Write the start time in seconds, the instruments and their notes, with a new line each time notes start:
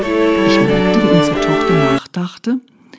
0.00 cello A3, viola E4, violin A4 C#5
0.36 cello G3
0.67 cello F#3, viola D4, violin D5
0.99 cello D3
1.33 cello A3, violin G4 E5
1.68 viola C#4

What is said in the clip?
Ich merkte, wie unsere Tochter nachdachte